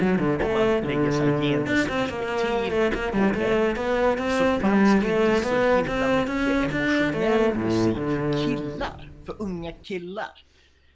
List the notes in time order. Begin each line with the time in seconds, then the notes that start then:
0.00 F#3
0.18 D3
0.42 A3
0.82 D3
1.66 D4
1.88 C4
2.09 A#3
2.70 A3
2.94 A#3
3.12 G3
3.34 A3
3.75 B3
4.17 C4
4.62 G3
5.02 A3
5.42 B3
5.87 C4
6.27 C#4
6.71 D4
7.13 A3
7.55 A2
7.95 D3